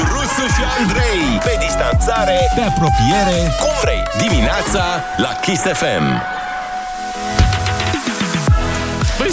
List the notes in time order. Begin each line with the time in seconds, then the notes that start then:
0.00 G#5
1.29 E5
1.97 F#5
2.65 G5
3.30 E5
4.67 F#5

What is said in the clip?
Rusu și Andrei Pe distanțare, Pe apropiere, cum vrei Dimineața la Kiss FM Băi,